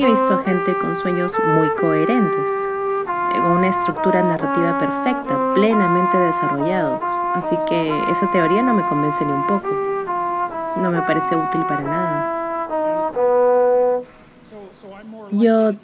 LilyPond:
\new Staff \with { instrumentName = "trombone" } { \time 4/4 \tempo 4 = 137 c'4 g'2 a'4 | g'2. f'4~ | f'4 dis'4 cis'2 | c'4 f'2 dis'4 |
f'4 dis'4 f'2~ | f'2 g'4 f'4 | e'4 fis'2 e'4~ | e'4 dis'4 b2 | }